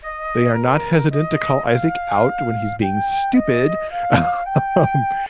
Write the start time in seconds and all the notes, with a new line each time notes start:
0.02 D#5
0.52 A#4
1.10 D#5
1.68 F5
2.80 G5
3.33 D#5
3.90 F5
4.44 G5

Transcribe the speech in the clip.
they are not hesitant to call Isaac out when he's being stupid. um,